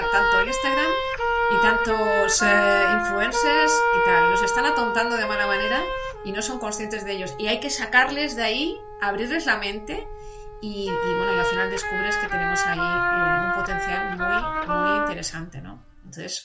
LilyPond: \new Staff \with { instrumentName = "oboe" } { \time 4/4 \tempo 4 = 127 ais'4 c''4. ais'4. | a'4 f'2 ais'4~ | ais'2. c''4~ | c''4 gis'2.~ |
gis'1~ | gis'2. ais'4~ | ais'4 gis'4 g'4 f'4~ | f'4 g'4 f'8 dis'8 d'4 | }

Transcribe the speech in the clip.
tanto Instagram, y tantos eh, influencers y tal. Los están atontando de mala manera y no son conscientes de ellos. Y hay que sacarles de ahí, abrirles la mente y, bueno, y al final descubres que tenemos ahí eh, un potencial muy, muy interesante, ¿no? Entonces,